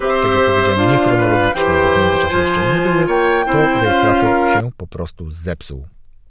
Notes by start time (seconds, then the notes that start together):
0.00 C4 G4 C5 E5
0.75 D4 F4 F5
1.17 B4
1.53 E3 G4 C5 G5
2.29 F3 F4 G#5
3.06 A#3 C#5 G5
3.44 C4 E4 C5
3.84 C#4 F4 F5
4.24 A#4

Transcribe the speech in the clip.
tak jak powiedziałem, nie chronologicznie, bo w międzyczasie jeszcze inne były, to rejestrator się po prostu zepsuł.